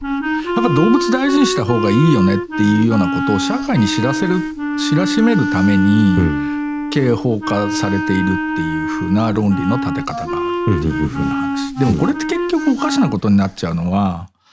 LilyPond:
\new Staff \with { instrumentName = "clarinet" } { \time 4/4 \tempo 4 = 146 cis'8 dis'8 f'2 fis'4 | f'2 dis'4 cis'4~ | cis'4 dis'2 d'4~ | d'1~ |
d'2 dis'2~ | dis'2. cis'4~ | cis'8 ais8 f'4. dis'8 cis'4~ | cis'8 c'8 cis'8 dis'8 f'8 dis'8 cis'4 | }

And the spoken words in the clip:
やっぱ動物大事にした方がいいよねっていうようなことを社会に知らせる知らしめるためにうん。刑法化されているっていう風な論理の立て方があるっていう風な話。でもこれって結局おかしなことになっちゃうのは